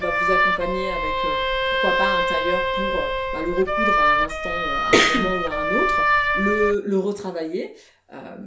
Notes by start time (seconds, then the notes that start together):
0.00 D5
0.59 C5
3.66 D5
4.29 D#5
5.50 D5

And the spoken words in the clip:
va vous accompagner avec euh, pourquoi pas un tailleur pour ben, le recoudre à un instant, à un moment ou à un autre, le, le retravailler.